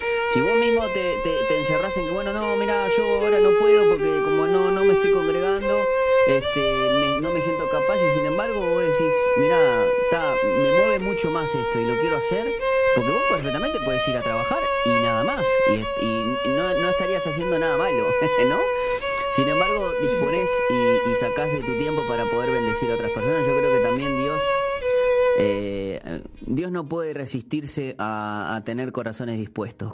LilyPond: \new Staff \with { instrumentName = "violin" } { \time 4/4 \tempo 4 = 75 ais'4 c''2 ais'4 | gis'4 g'2 c''4 | d''4 c''4.~ c''16 b'4~ b'16~ | b'8. c''4 ais'2 c''16~ |
c''16 cis''8 dis''4 cis''4. c''8 cis''16~ | cis''4.~ cis''16 b'2 cis''16~ | cis''8. b'2~ b'16 ais'4~ | ais'4 b'4 cis''4 b'4 | }